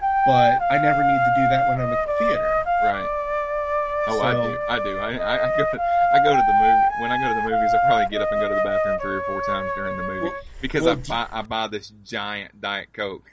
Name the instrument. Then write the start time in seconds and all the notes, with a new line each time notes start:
flute
0.00 G5
0.59 F5
1.76 D#5
2.06 D5
2.34 D#5
2.65 F5
2.92 D5
5.16 D#5
5.76 F5
6.32 G5
6.89 G#5
7.50 F5
8.11 D#5
8.98 C#5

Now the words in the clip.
But I never need to do that when I'm at the theater. Right. Oh, So- I do. I do. I, I I go I go to the movie when I go to the movies. I probably get up and go to the bathroom three or four times during the movie Well- because well, I buy I buy this giant diet coke.